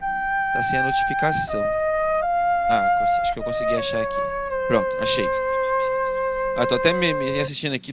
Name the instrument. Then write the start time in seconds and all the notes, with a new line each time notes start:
flute
0.00 G5
1.48 D#5
2.22 F5
3.39 D#5
3.76 C#5
4.49 C5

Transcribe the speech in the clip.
tá sem a notificação. Ah, acho que eu consegui achar aqui. Pronto, achei. Ah, tô até me, me assistindo aqui.